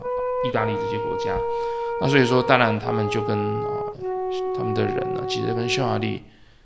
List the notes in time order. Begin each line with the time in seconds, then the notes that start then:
0.00 B4
0.52 A#4
2.80 G#4
3.95 F#4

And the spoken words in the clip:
意大利这些国家，那所以说，当然他们就跟啊、他们的人呢，其实跟匈牙利，